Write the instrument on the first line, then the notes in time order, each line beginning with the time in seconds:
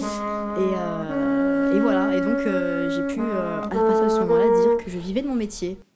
bassoon
0.00 G#3
1.07 C#4
3.17 G#3
3.73 A3
4.26 A#3